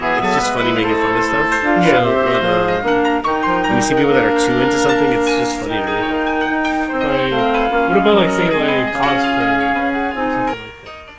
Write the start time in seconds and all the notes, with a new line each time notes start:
0.00 E3 B3 G#4 E5
0.21 F#3 A4
0.41 G#3 B4
0.59 E4
0.81 A3 A4 C5
1.61 D4 F4 F5
1.83 B4
2.02 C4 G4 C5 E5
2.40 F3 G#4 F5
2.82 A#3 D4 A#4
3.23 D#3 D#4 G5
3.46 F3
3.67 G3
3.88 D#3
4.03 A#3 D4 F5
5.65 D#4 G5
6.08 D#3
6.49 D#4
6.88 C4 C5
7.29 A3 C4 F5
7.69 A#3 C#4 F4
7.90 G#3
8.08 F#3 A#4 D#5
8.51 G#3 C4 G#4
8.91 C#3 C#4 F5
9.72 C#4
9.91 F#5
10.14 C4 D#4 G#5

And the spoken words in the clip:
It's just funny making fun of stuff. Yeah. So when um when you see people that are too into something, it's just funny to me. Like, what about like say like cosplayer or something like that?